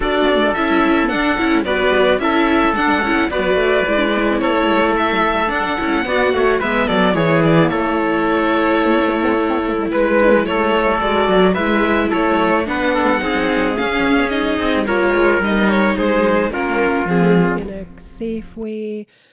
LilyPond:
<<
  \new Staff \with { instrumentName = "violin" } { \time 4/4 \tempo 4 = 109 d''4 e''4 fis''4 d''4 | e''4 fis''4 d''2 | cis''4 e''4 fis''2 | e''8 d''8 cis''8 d''8 cis''2~ |
cis''2 b'4 cis''4 | d''4 e''4 cis''4 fis''4~ | fis''4 f''4 dis''4 cis''4 | dis''8 cis''8 c''4 ais'4 gis'4 | }
  \new Staff \with { instrumentName = "trumpet" } { \time 4/4 a'2. b'4 | a'2 b'2 | a'2. d''8 cis''8 | b'8 a'8 gis'4 a'2~ |
a'2 b'4 a'4~ | a'4 b'4 a'4 b'8 a'8 | gis'2. ais'4~ | ais'4 gis'4 f'2 | }
  \new Staff \with { instrumentName = "viola" } { \time 4/4 fis'4 e'4 d'8 e'8 fis'4 | e'4 d'8 e'8 fis'4 e'4~ | e'2 d'8 e'8 fis'4 | b4 e'2.~ |
e'1 | fis'4 e'2 d'4 | dis'4 cis'4 dis'4 f'4 | dis'2 cis'4 c'4 | }
  \new Staff \with { instrumentName = "cello" } { \time 4/4 d'4 cis'4 d'8 cis'8 b4 | cis'4 d'8 cis'8 b8 a8 gis4 | a2 d'8 cis'8 b8 a8 | gis8 fis8 e4 a2~ |
a2 gis4 a4 | gis8 fis8 gis4 a4 b4 | c'4 cis'4. c'8 ais8 gis8 | g4 gis4 ais4 f4 | }
>>